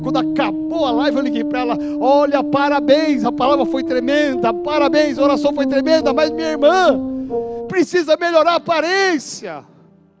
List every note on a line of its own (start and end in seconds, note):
0.00 0.85 D#4
0.85 3.42 D4
3.46 4.31 E4
4.31 4.71 F4
4.71 5.14 E4
5.15 5.56 D4
5.56 5.98 C4
6.00 6.85 A#3
6.85 7.28 C4
7.29 7.72 A#3